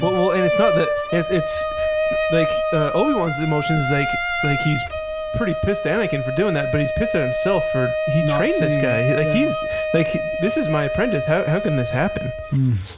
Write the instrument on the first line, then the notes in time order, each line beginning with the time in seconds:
violin
0.00 D5
1.08 D#5
3.25 F5
4.89 D#5